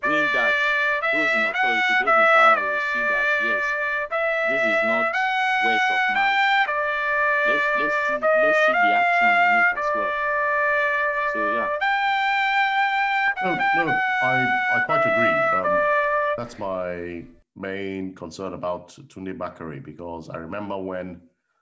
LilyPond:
\new Staff \with { instrumentName = "trumpet" } { \time 4/4 \tempo 4 = 117 d''2 e''4 fis''4 | e''4 d''2. | e''2 fis''2 | g''4 d''2. |
dis''4 f''2 d''4~ | d''2. g''4~ | g''2 fis''8 g''8 fis''4~ | fis''4 e''4. d''4. | }